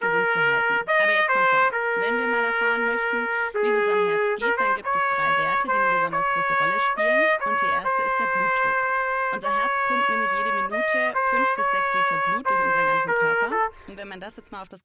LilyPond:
\new Staff \with { instrumentName = "trumpet" } { \time 4/4 \tempo 4 = 140 ais'2 dis''4 c''4 | ais'1~ | ais'16 gis'2 ais'8 c''8 cis''8.~ | cis''4~ cis''16 c''4 cis''4.~ cis''16~ |
cis''16 dis''4 cis''4 c''4.~ c''16~ | c''2 cis''2~ | cis''4 dis''4 c''4 cis''4~ | cis''4 c''4. ais'4 a'8 | }